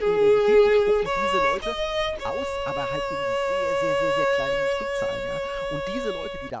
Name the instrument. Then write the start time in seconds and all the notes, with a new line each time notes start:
violin
0.00 G#4
1.05 C#5
1.62 D#5
2.19 C#5